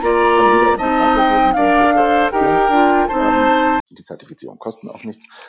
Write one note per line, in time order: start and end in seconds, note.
0.00 0.77 A#3
0.00 0.77 F4
0.00 0.77 D5
0.00 0.76 A#5
0.77 1.54 C4
0.77 1.53 D#4
0.77 1.53 D#5
0.77 1.16 A5
1.17 1.53 G5
1.53 2.30 D4
1.53 1.94 A#4
1.53 1.93 D5
1.53 2.29 F5
1.94 2.32 A4
1.94 2.31 C5
2.31 2.68 D#4
2.31 2.70 G4
2.31 3.07 A#4
2.31 3.06 G5
2.68 3.06 D4
2.68 3.09 F4
3.06 3.80 C4
3.06 3.80 D#4
3.06 3.80 C5
3.06 3.80 A5